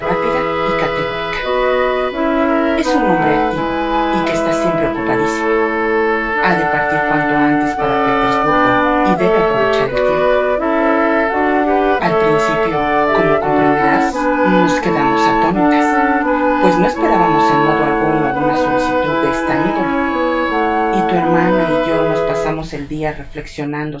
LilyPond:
<<
  \new Staff \with { instrumentName = "flute" } { \time 4/4 \tempo 4 = 85 e''2 dis''4 e''4 | fis''4 gis''4 e''4 cis''4~ | cis''4 fis''2. | g''8 fis''8 e''4 d''4 e''4 |
fis''4 e''4 fis''8 e''8 fis''4 | gis''4 a''4 fis''4 gis''4 | a''4 fis''2 gis''4~ | gis''4 fis''4. e''4. | }
  \new Staff \with { instrumentName = "oboe" } { \time 4/4 b'2.~ b'8 ais'8 | b'2. a'4~ | a'2. d''4~ | d''4 cis''4 b'4 a'4~ |
a'8 b'8 cis''4 d''4 a'4 | b'4 cis''4 a'4 b'4 | cis''2 b'2 | cis''2 b'2 | }
  \new Staff \with { instrumentName = "clarinet" } { \time 4/4 gis'2 fis'4 e'4 | dis'4 e'2.~ | e'4 d'2 a'4 | d'4 a'8 g'8 fis'4 e'4 |
fis'8 g'8 a'4. g'8 fis'8 e'8 | d'4 e'4 d'2 | e'2 dis'4 e'4~ | e'2 dis'4 gis'4 | }
  \new Staff \with { instrumentName = "bassoon" } { \time 4/4 e2 b4 cis'4 | b8 a8 gis2 a4~ | a4 d'2 cis'4 | b4 a4 b4 cis'4 |
d'4 a4 d4 d'8 cis'8 | b4 a4 d'8 cis'8 b4 | a2 b4 e'8 dis'8 | cis'8 b8 a4 b4 e4 | }
>>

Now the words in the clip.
rápida y categórica. Es un hombre activo y que está siempre ocupadísimo. Ha de partir cuanto antes para Petersburgo y debe aprovechar el tiempo. Al principio, como comprenderás, nos quedamos atónitas, pues no esperábamos en modo alguno una solicitud de esta índole. Y tu hermana y yo nos pasamos el día reflexionando